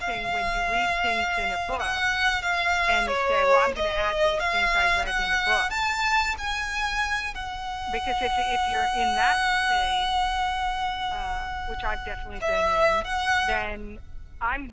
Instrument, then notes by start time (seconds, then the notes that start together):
violin
0.00 F5
1.78 F#5
2.42 F5
3.07 C#5
3.76 D#5
4.39 F5
5.06 F#5
5.70 A5
6.38 G#5
7.34 F#5
12.41 E5
13.04 F#5